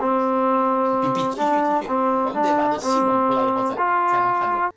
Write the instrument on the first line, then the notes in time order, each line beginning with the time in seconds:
trombone
0.00 C4
1.36 D4
1.87 C4
2.33 D4
2.81 C4
3.77 F4